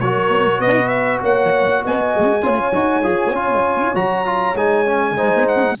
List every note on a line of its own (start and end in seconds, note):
0.00 0.59 F#3
0.00 2.42 F#4
0.00 0.61 A#4
0.00 0.61 C#5
0.59 1.19 B3
0.59 1.22 B4
0.59 0.88 D#5
0.88 1.18 E5
1.22 1.83 A#3
1.22 1.82 C#5
1.22 1.84 F#5
1.84 2.14 B3
1.84 2.44 D#5
1.84 3.95 G#5
2.14 2.42 G#3
2.42 2.72 C#4
2.42 2.72 F4
2.42 5.16 C#5
2.72 3.03 D#4
2.72 3.02 F#4
3.03 3.32 F4
3.03 3.33 G#4
3.32 3.93 C#4
3.32 3.94 F4
3.94 4.54 F#3
3.94 4.25 F#4
3.94 4.56 A#5
4.25 4.55 F4
4.54 5.75 G#3
4.54 4.85 D#4
4.54 5.47 G#5
4.85 5.16 C#4
5.16 5.75 D#4
5.16 5.75 C5
5.48 5.75 F#5